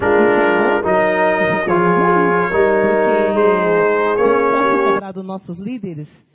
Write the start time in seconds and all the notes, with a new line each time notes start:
0.00 G#3 D4 F4 A#4
0.83 F#3 D#4 A#4 D#5
1.64 F3 F4 G#4 C#5
2.49 G3 D#4 A#4
3.32 G#3 G#4 C5
4.16 A#3 C#4 C#5
4.60 G4